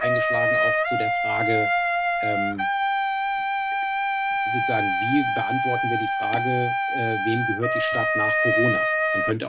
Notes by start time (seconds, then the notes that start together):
0.00 D#5
0.84 F5
2.58 G5
7.62 D#5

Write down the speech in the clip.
eingeschlagen, auch zu der Frage, ähm, sozusagen, wie beantworten wir die Frage, äh, wem gehört die Stadt nach Corona? Man könnte